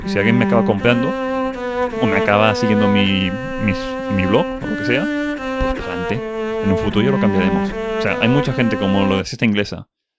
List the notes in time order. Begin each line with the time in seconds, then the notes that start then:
0.02 G3
0.79 C4
1.54 B3
1.90 A3
2.28 B3
3.07 C4
4.62 D4
5.37 C4
5.78 A#3
6.14 A3
6.92 G3
7.71 A3
8.07 B3
8.47 C4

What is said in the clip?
Y si alguien me acaba comprando o me acaba siguiendo mi, mi, blog o lo que sea, pues para adelante. En un futuro ya lo cambiaremos. O sea, hay mucha gente como lo de esta inglesa.